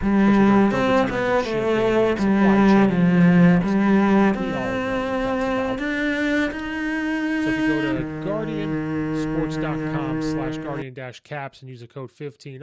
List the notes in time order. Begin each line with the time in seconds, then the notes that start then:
0.02 G3
0.71 C4
1.09 B3
1.44 A3
2.18 G3
2.89 F3
3.63 G3
4.34 C4
5.78 D4
6.51 D#4
7.96 D#3